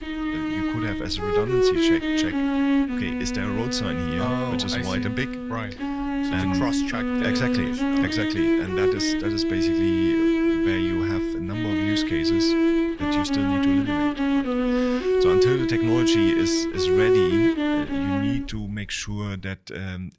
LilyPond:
\new Staff \with { instrumentName = "viola" } { \time 4/4 \tempo 4 = 104 dis'2 gis'8 fis'8 e'8 dis'8 | cis'4 b2.~ | b2 cis'2 | b4. cis'8 dis'8 e'8 fis'8 dis'8 |
e'1 | dis'4 e'4. d'8 cis'4 | d'8 cis'8 b4 fis'4 e'4~ | e'4 fis'4 e'8 d'8 cis'4 | }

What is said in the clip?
uh, you could have, as a redundancy check, check. Okay, is there a road sign here, oh, which is I white see. and big? Right. So and to cross check exactly, uh-huh. exactly, and that is that is basically where you have a number of use cases that you still need to eliminate, right? So until the technology is is ready, uh, you need to make sure that um,